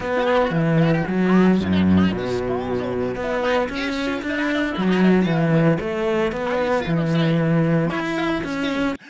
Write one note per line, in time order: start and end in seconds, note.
0.00 0.50 B3
0.50 1.03 E3
1.07 1.60 F#3
1.60 2.11 F#2
2.11 3.15 B2
3.15 3.68 B3
3.69 4.21 C#4
4.22 4.74 D4
4.77 5.25 F#3
5.25 5.78 E3
5.80 6.32 A3
6.32 6.84 B3
6.86 7.90 E3
7.90 8.43 E4
8.43 8.96 C#4